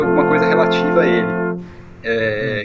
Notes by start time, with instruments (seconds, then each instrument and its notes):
0.00 tuba F3, trombone A3, horn C4, trumpet F4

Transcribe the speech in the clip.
alguma coisa relativa a ele. É,